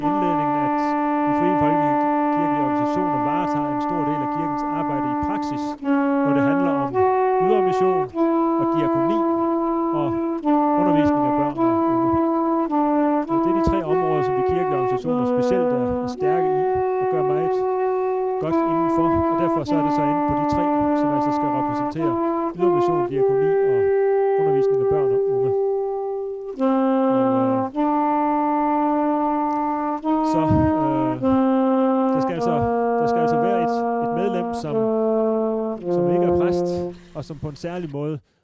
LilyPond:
\new Staff \with { instrumentName = "saxophone" } { \time 4/4 \tempo 4 = 52 d'1~ | d'4 cis'4 fis'4 e'4~ | e'4 d'4 e'4 d'8 e'8 | fis'4 b4 fis'2 |
e'4 d'2 e'8 f'8 | g'2. c'4 | d'2 dis'4 c'4 | ais2 a4 f4 | }